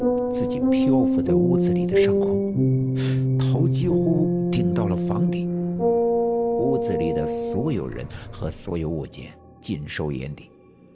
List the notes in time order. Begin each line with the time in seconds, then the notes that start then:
0.00 B3
0.61 C4
1.26 F3
1.90 G3
2.55 C3
3.89 F3
5.79 A#3